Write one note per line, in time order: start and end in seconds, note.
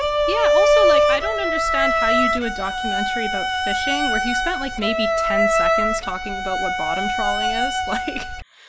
0.00 1.20 D5
1.21 2.41 E5
2.41 4.81 F#5
4.81 6.01 E5
6.02 8.42 F#5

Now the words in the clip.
Yeah, also like I don't understand how you do a documentary about fishing where he spent like maybe 10 seconds talking about what bottom trawling is. Like